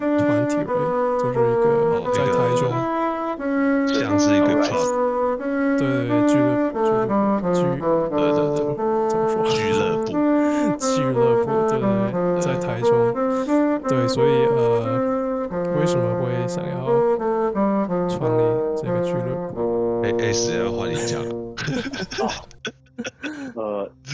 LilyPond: \new Staff \with { instrumentName = "bassoon" } { \time 4/4 \tempo 4 = 89 d'4 b4 ais4 b4 | e'4 cis'4 d'4 b4 | cis'4 d'4 a8 g8 f8 e8 | d4 a2 d'4 |
c'8 ais8 a8 g8 f4 ais8 c'8 | d'8 c'8 ais4 c'4 f4~ | f4 ais8 a8 g8 f8 dis4 | f4 ais,2. | }